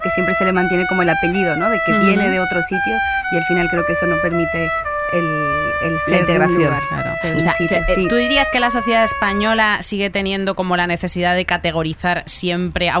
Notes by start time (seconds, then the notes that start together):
0.00 E5
0.54 F#5
1.06 G5
1.34 F#5
1.59 E5
2.15 F#5
2.71 G5
3.23 F#5
3.76 D5
4.31 E5
4.84 D5
6.43 C#5
6.96 E5
8.03 D#5
8.57 C#5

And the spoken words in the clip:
que siempre se le mantiene como el apellido, ¿no? de que viene de otro sitio y al final creo que eso no permite el, el ser de un integración, lugar, Claro. ser de un sitio, sí. ¿Tú dirías que la sociedad española sigue teniendo como la necesidad de categorizar siempre a